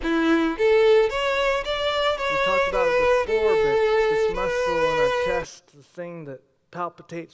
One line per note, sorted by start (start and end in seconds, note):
0.02 0.57 E4
0.58 1.09 A4
1.09 1.64 C#5
1.65 2.17 D5
2.17 2.71 C#5
2.71 3.26 B4
3.26 4.34 A4
4.34 5.43 B4